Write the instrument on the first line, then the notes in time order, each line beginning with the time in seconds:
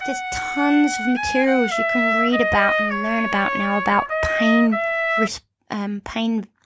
trumpet
0.00 F#5
1.16 G#5
1.47 F#5
1.71 E5
2.32 D#5
2.90 C#5
4.09 D#5
4.71 E5